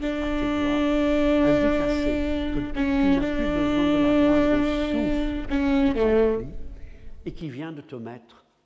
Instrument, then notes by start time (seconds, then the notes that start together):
viola
0.00 D4
2.75 C#4
3.20 D4
5.50 C#4
5.95 A3